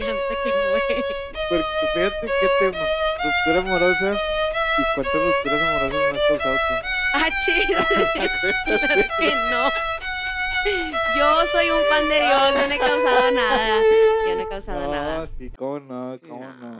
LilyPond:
\new Staff \with { instrumentName = "violin" } { \time 4/4 \tempo 4 = 132 cis''2. dis''4~ | dis''4 cis''4 dis''4 f''4 | fis''4 dis''4 e''4 cis''4 | e''4 cis''8 d''8 e''4 fis''4 |
g''4 e''4 fis''4 g''4 | e''2 fis''2 | e''4 d''2 cis''4 | b'2 a'2 | }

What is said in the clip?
confianza que fue. Porque fíjate qué tema, ruptura amorosa, ¿y cuántas rupturas amorosas me has causado tú? ¡Achis! Claro que no. Yo soy un pan de Dios, yo no he causado nada, yo no he causado No, nada. sí, cómo no, cómo No, no.